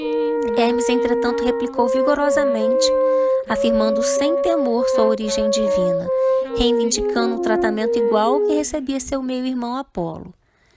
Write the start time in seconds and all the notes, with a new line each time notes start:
0.00 A#4
1.74 C5
2.19 C#5
2.58 C5
3.47 C#5
4.76 C5
5.20 C#5
6.04 C5
6.49 A#4
6.93 G#4
7.14 F#4
7.34 F4
7.80 A#4
8.22 G#4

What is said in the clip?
Hermes, entretanto, replicou vigorosamente, afirmando sem temor sua origem divina, reivindicando um tratamento igual que recebia seu meio-irmão Apolo.